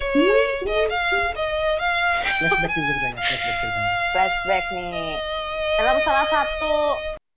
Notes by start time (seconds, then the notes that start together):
0.00 C#5
0.66 D#5
0.89 F5
1.35 D#5
1.79 F5
2.23 G5
2.67 G#5
3.16 F5
4.91 D#5